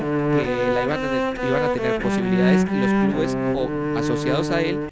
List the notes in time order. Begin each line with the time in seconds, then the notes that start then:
0.00 D3
0.44 B3
0.91 C4
1.36 B3
1.78 A3
2.02 G3
2.22 F#3
2.67 G3
3.12 C3
3.57 D3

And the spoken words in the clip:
que la iban a, tener- iban a tener posibilidades los clubes o asociados a él